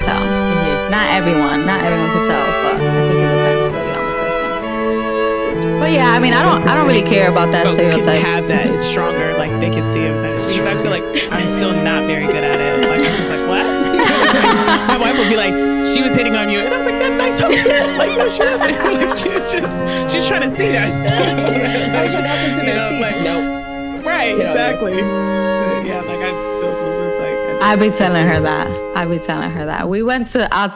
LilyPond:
<<
  \new Staff \with { instrumentName = "violin" } { \time 4/4 \tempo 4 = 65 g''4 fis''4 e''4 d''4 | e''4 cis''4 b'2~ | b'4.~ b'16 cis''16 d''16 cis''4.~ cis''16~ | cis''16 dis''4 f''4 fis''4.~ fis''16~ |
fis''16 f''2. dis''8.~ | dis''2~ dis''16 f''4.~ f''16~ | f''2 dis''4 cis''4 | c''1 | }
  \new Staff \with { instrumentName = "violin" } { \time 4/4 d''2 cis''4 a'4 | b'4 a'2 gis'4~ | gis'2~ gis'16 e'4.~ e'16~ | e'16 dis'4 gis'4 fis'4 gis'8.~ |
gis'2~ gis'16 ais'4.~ ais'16~ | ais'16 gis'2.~ gis'8.~ | gis'2. ais'4 | gis'1 | }
  \new Staff \with { instrumentName = "cello" } { \time 4/4 b'4 a'4. g'8 fis'4 | e'1~ | e'4~ e'16 b4 a4.~ a16~ | a16 ais4 b4 cis'4 gis8.~ |
gis16 cis'2.~ cis'8.~ | cis'16 c'8 ais8 c'4 cis'4.~ cis'16~ | cis'2 dis'2~ | dis'1 | }
  \new Staff \with { instrumentName = "double bass" } { \time 4/4 g4 d'4 a4 d4 | gis4 a4 e2~ | e2~ e16 a,4 gis8.~ | gis16 g4 gis4 ais4 c'8.~ |
c'16 cis'2 ais4 fis8.~ | fis16 gis8 fis8 f8 dis8 cis4.~ cis16~ | cis4 cis'4 c'4 g4 | gis1 | }
>>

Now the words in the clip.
tell. hmm Not everyone, not everyone could tell, but I think it depends really on the person. But yeah, I mean, I don't, I don't really care about that Folks can stereotype. have that. It's stronger. Like they can see it within it. Because I feel like I'm still not very good at it. Like I'm just like, what? My wife would be like, she was hitting on you. And I was like, that nice hostess. Like, no, she wasn't. like, she was just, she's trying to see us. I should trying to help them to their know, seats. like- nope. right, Hit exactly. But yeah, like I'm still clueless. Like I just I'd be telling her that. I'd be telling her that. We went to out